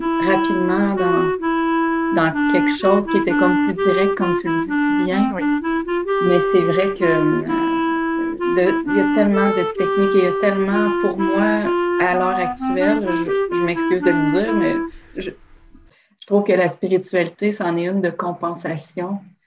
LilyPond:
\new Staff \with { instrumentName = "clarinet" } { \time 4/4 \tempo 4 = 129 e'2 fis'4 e'4~ | e'4 d'4 fis'8 e'8 d'4 | g'4 f'8 e'8 d'4 c'8 d'8 | e'8 f'8 g'2 f'4 |
e'2 f'8 e'8 d'4 | a'4 g'2 f'4 | e'4 f'4 b4 c'8 d'8 | e'8 g'8 f'8 e'8 d'4 e'4 | }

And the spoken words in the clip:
rapidement dans, dans quelque chose qui était comme plus direct, comme tu le dis si bien. Mais c'est vrai que il y a tellement de techniques et il y a tellement, pour moi, à l'heure actuelle, je, m'excuse de le dire, mais je, trouve que la spiritualité, c'en est une de compensation.